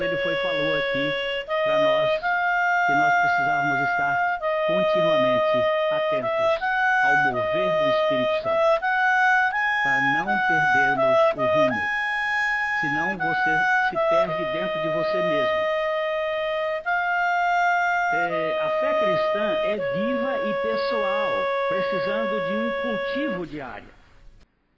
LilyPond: \new Staff \with { instrumentName = "clarinet" } { \time 4/4 \tempo 4 = 82 cis''2 dis''4 f''4~ | f''2 dis''2~ | dis''8 e''8 fis''4 dis''4. e''8 | fis''4 gis''4 fis''4 e''8 dis''8 |
gis''2 fis''4 e''8 dis''8~ | dis''2. f''4~ | f''4 dis''2 cis''4~ | cis''1 | }